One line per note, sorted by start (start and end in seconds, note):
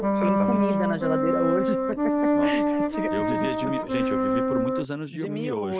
0.00 0.97 G3
0.99 1.95 C4
1.95 2.91 D4
2.91 3.87 D#4
3.87 4.83 C4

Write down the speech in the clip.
tem comida na geladeira hoje. Nossa, eu vivia gente de mi- gente, eu vivi por muitos anos de, de miojo.